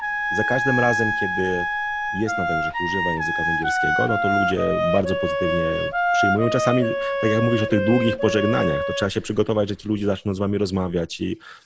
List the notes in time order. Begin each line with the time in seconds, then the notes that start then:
0.00 G#5
2.26 F5
2.73 A#5
3.18 G#5
3.63 F#5
4.08 F5
4.55 D#5
5.03 C#5
5.92 F5
6.37 D#5
6.80 C#5
7.69 C5
8.18 C#5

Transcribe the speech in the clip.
za każdym razem, kiedy jest na Węgrzech i używa języka węgierskiego, no to ludzie bardzo pozytywnie przyjmują. Czasami, tak jak mówisz o tych długich pożegnaniach, to trzeba się przygotować, że ci ludzie zaczną z wami rozmawiać i